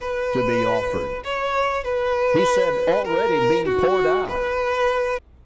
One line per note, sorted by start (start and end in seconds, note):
0.01 1.23 B4
1.24 1.84 C#5
1.84 3.04 B4
3.04 3.65 A#4
3.65 4.26 F#4
4.28 5.19 B4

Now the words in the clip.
to be offered. He said, already being poured out.